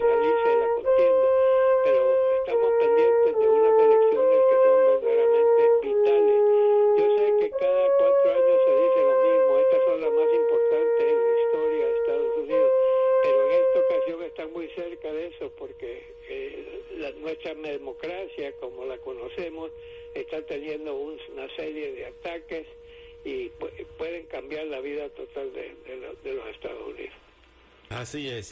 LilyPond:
\new Staff \with { instrumentName = "horn" } { \time 4/4 \tempo 4 = 72 ais'4 c''2 ais'4 | a'4 c''4 ais'4 gis'4~ | gis'4 cis''4 c''2 | ais'2. c''4~ |
c''4 ais'2.~ | ais'1~ | ais'1~ | ais'1 | }